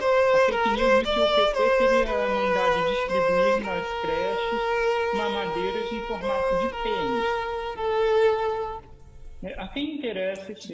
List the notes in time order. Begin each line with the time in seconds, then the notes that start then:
0.00 C5
0.51 A#4
0.77 C5
1.04 D5
1.53 C5
2.06 B4
3.08 C5
3.63 A#4
6.21 C5
6.72 A#4
7.75 A4